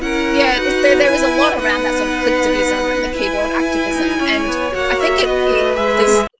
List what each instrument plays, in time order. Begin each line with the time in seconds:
0.00 cello C#4, viola E4, violin A#4 F#5
0.52 cello D#4, viola F#4, violin B4
1.02 cello E4, viola E4, violin G#5
1.57 cello B3, viola D#4, violin F#5
3.13 viola E4, cello E4, violin G#5
3.93 cello D#4
4.18 cello C#4, violin C#5
4.46 cello B3
4.71 cello A#3, viola F#4, violin F#5
4.99 violin E5
5.21 cello B3, violin B4 D#5
5.51 cello A3
5.75 cello G#3, viola G#4, violin E5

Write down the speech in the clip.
Yeah, there there is a lot around that sort of clicktivism and the keyboard activism, and I think it, it there's